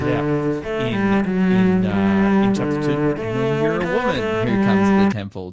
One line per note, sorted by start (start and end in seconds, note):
0.00 0.62 D3
0.63 0.92 A3
0.92 1.24 G3
1.25 1.89 F#3
1.92 2.55 G3
2.55 3.17 D3
3.17 3.80 A3
3.83 4.15 B3
4.15 4.47 A3
4.47 5.11 G3